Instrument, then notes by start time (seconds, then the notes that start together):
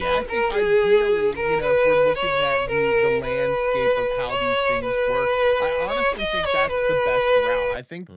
violin
0.00 B4
0.28 A#4
0.53 G#4
1.35 A#4
1.62 B4
2.15 C#5
2.67 A#4
3.23 B4
4.28 C#5
4.81 B4
5.88 C#5
6.18 D#5
6.45 C#5
6.68 B4